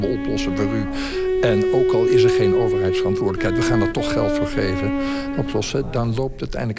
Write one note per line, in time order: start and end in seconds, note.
0.00 1.12 C#4
1.12 3.36 F#4
3.36 3.93 E4
3.97 4.51 D4
4.51 5.64 C#4